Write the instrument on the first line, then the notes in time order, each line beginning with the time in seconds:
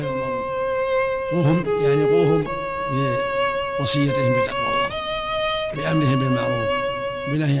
violin
0.00 C5
1.64 G#4
2.45 C#5
4.07 C5
4.50 C#5
4.89 D#5
5.75 C#5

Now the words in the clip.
يؤمرون. قوهم يعني قوهم بوصيتهم بتقوى الله بأمرهم بالمعروف. بنهي